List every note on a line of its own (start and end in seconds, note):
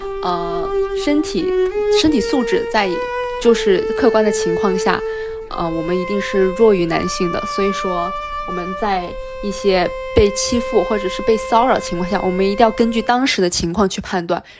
0.00 1.38 G4
1.38 1.70 F#4
1.70 2.04 G#4
2.07 2.75 A#4
2.75 3.42 B4
3.42 5.49 A4
5.51 6.89 C5
6.89 8.96 D5
8.96 13.08 C5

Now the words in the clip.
呃身体身体素质在就是客观的情况下。呃，我们一定是弱于男性的，所以说我们在一些被欺负或者是被骚扰情况下，我们一定要根据当时的情况去判断。